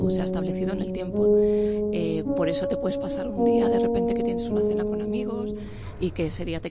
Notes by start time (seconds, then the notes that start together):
0.00 F#3
1.12 G#3
2.25 C#4
3.37 A#3
4.49 G#3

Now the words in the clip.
o sea, establecido en el tiempo. Eh, por eso te puedes pasar un día de repente que tienes una cena con amigos y que ese día te